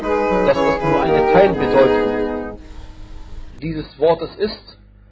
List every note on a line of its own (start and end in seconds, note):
0.00 0.26 G#3
0.00 0.51 D#4
0.00 0.51 G#4
0.00 0.53 B4
0.29 0.52 F#3
0.51 0.78 E3
0.51 0.76 C#4
0.51 1.01 G#4
0.51 0.78 C#5
0.79 1.05 C#3
0.79 1.04 E4
0.79 1.06 B4
1.01 1.56 D#3
1.01 1.28 A#3
1.01 1.52 G4
1.01 1.52 A#4
1.28 1.41 D#4
1.42 1.53 C#4
1.52 2.59 G#2
1.52 2.56 B3
1.52 2.57 D#4
1.52 2.54 G#4